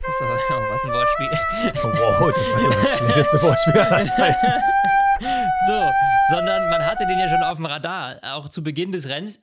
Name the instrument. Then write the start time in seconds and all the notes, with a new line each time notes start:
flute
0.02 C5
0.87 D5
1.15 E5
1.75 D5
2.31 C5
2.89 D5
3.45 E5
4.05 F#5
4.60 G5
5.23 F#5
5.80 G5
6.35 E5
6.94 F#5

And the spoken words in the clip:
So, oh, was ein Wortspiel. Oh, wow, das war das schlechteste Wortspiel aller Zeiten. So, sondern man hatte den ja schon auf dem Radar, auch zu Beginn des Rennens.